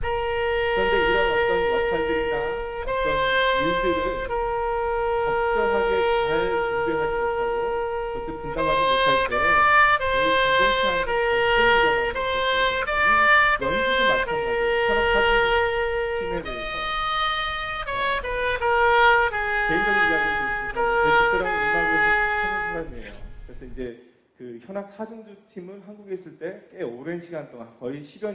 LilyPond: \new Staff \with { instrumentName = "oboe" } { \time 4/4 \tempo 4 = 84 ais'1 | c''2 ais'2~ | ais'1 | c''4 d''4 c''4. ais'8~ |
ais'4 c''4 d''4 c''4 | ais'2. dis''4~ | dis''4 cis''8 b'8 ais'4 gis'4~ | gis'4 ais'4 gis'2 | }